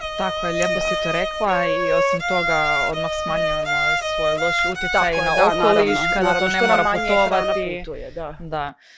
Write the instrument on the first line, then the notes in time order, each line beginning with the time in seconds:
violin
0.00 D#5
1.48 C#5
2.19 F5
2.93 D#5
3.65 F5
4.01 D#5
4.37 F5
4.74 F#5
5.12 G#5
5.48 D#5
5.86 F5
6.20 F#5
6.94 F5
7.31 D#5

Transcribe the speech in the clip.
Tako je, lijepo Da. si to rekla i osim toga odmah smanjujemo svoj loš utjecaj Tako je, na da, okoliš naravno, kada naravno, to ne mora putovati. putuje, da. Da.